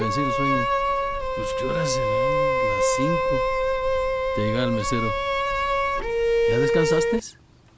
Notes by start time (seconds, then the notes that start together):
0.00 C#5
1.21 C5
4.81 C#5
6.02 A#4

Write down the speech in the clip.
vencía el sueño. Pues, ¿qué horas serán? Las 5. Y te llegaba el mesero. ¿Ya descansaste?